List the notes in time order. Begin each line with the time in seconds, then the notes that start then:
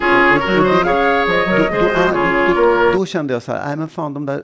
0.00 C#4 F4 G#4 C#5
0.39 F#4 A#4
0.46 F#3
0.63 C5 D#5
0.82 C#3 G#4 C#5 F5
1.27 F3 D#5
1.45 F#3 A#4
1.70 G#3 G#4 C5
1.92 F#4
2.11 C#3 F4 G#4 C#5
2.55 A#3 A#4